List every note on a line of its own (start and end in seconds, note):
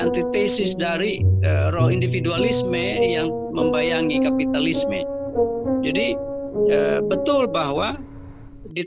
0.00 0.59 B3
0.59 1.18 F#3
1.18 1.77 F#2
1.78 2.36 B2
2.36 2.95 B3
2.95 3.54 A#3
3.57 4.12 B3
4.12 4.71 C4
4.73 5.32 C#4
5.34 5.64 A#3
5.64 5.92 C4
5.92 6.52 C#4
6.54 7.11 G#3
7.11 7.70 C#4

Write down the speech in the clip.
antitesis dari eh, roh individualisme yang membayangi kapitalisme. Jadi betul bahwa di